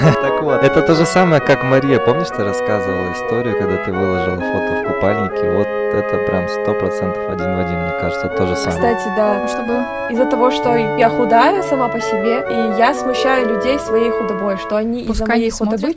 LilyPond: <<
  \new Staff \with { instrumentName = "trumpet" } { \time 4/4 \tempo 4 = 130 cis''4 fis''4 e''4 dis''4 | cis''4 dis''2. | e''8 fis''4 gis''4 e''4 dis''8~ | dis''1 |
f''2 fis''4 a''4 | gis''2 fis''2~ | fis''4 e''2 fis''8 e''8 | d''2 cis''2 | }
  \new Staff \with { instrumentName = "horn" } { \time 4/4 gis'4 cis''4 b'8 ais'8 b'4 | cis''4 b'2.~ | b'8 cis''4 gis'4. ais'8 c''8~ | c''1 |
cis''1 | d''4 cis''4 a'2~ | a'2 cis''2 | b'2 a'2 | }
  \new Staff \with { instrumentName = "trombone" } { \time 4/4 e'8 dis'8 cis'4 fis'2~ | fis'2.~ fis'8 gis'8~ | gis'8 fis'4 dis'4 e'8 fis'8 gis'8~ | gis'1~ |
gis'2 cis'4 fis'4~ | fis'4 e'4 d'2~ | d'4 e'4 a'8 g'8 fis'4~ | fis'4 e'2. | }
  \new Staff \with { instrumentName = "tuba" } { \time 4/4 cis'8 b8 ais8 gis8 fis4 b4 | ais4 b4~ b16 c'16 b8 ais8 gis8~ | gis8 ais4 c'4 cis'4 gis8~ | gis1 |
cis'2 a8 gis8 fis4 | b4 cis'4 d'4 d4 | d'4 cis'4 a4 ais4 | b8 a8 gis4 a2 | }
>>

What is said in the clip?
так вот, это то же самое, как Мария. Помнишь, ты рассказывала историю, когда ты выложила фото в купальнике? Вот это прям сто процентов один в один, мне кажется, то же самое. Кстати, да. А что было? Из-за того, что я худая сама по себе, и я смущаю людей своей худобой, что они из-за моей худобы смотрят.